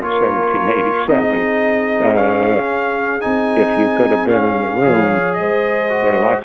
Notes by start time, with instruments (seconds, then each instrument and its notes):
0.00 tuba A#3, trombone F4, horn A#4, trumpet C#5
1.08 tuba C4, trombone D#4, horn G#4, trumpet D#5
2.15 tuba C#4, trombone C#4, trumpet F5
3.20 tuba C4, trombone D#4, trumpet G#5
4.28 trombone C#4, tuba C#4, trumpet F5
4.82 tuba F3, trombone G#4, horn C#5
5.33 tuba G#3, trumpet D#5
5.39 horn C5
5.89 trombone F#4